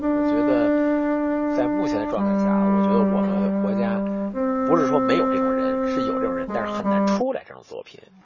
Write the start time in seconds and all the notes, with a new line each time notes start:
0.00 D4
2.16 G3
4.32 C4
6.47 G#3
6.82 G3